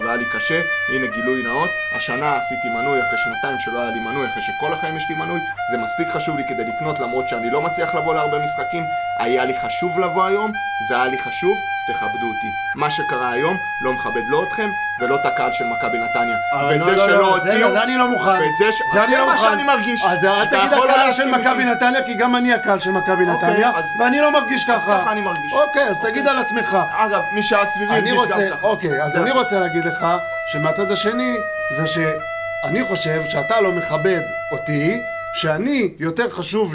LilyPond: \new Staff \with { instrumentName = "trumpet" } { \time 4/4 \tempo 4 = 54 d''4 dis''4 f''4 g''4~ | g''4 f''2.~ | f''4. g''2 gis''8~ | gis''4. f''2 fis''8~ |
fis''8 a''4 gis''4 fis''4.~ | fis''8 gis''2.~ gis''8~ | gis''2 fis''4 e''4 | dis''4 e''2. | }